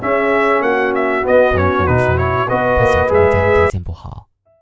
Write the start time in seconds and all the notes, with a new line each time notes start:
0.00 C#4 G#4 E5
0.60 A#3 F#4 F#5
0.94 E5
1.22 B3 D#5
1.57 C#4 C#5
1.86 B2 D#4 B4
2.16 E4 C#5
2.48 B3 F#4 B4 D#5
2.77 A#3
3.08 G#3 G#4 E5